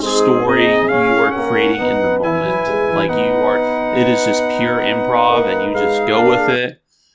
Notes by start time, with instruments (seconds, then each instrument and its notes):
0.00 tuba G#3, trombone C4, horn D#4, trumpet G#4
0.45 tuba C4, trombone D#4, horn G#4, trumpet D#5
0.88 trombone C#4, tuba C#4, trumpet F5
1.31 tuba A#3, horn A#4, trumpet F#5
1.77 tuba B3, trombone D#4, horn B4
2.22 tuba E3, trombone E4, trumpet G#5
2.43 tuba F#3
2.67 tuba G#3
2.89 tuba E3
3.07 tuba B3, trombone D#4, trumpet F#5
5.28 tuba A#3
5.72 tuba G#3, trumpet F5
6.15 tuba A#3, trombone D4, horn A#4
6.36 horn G#4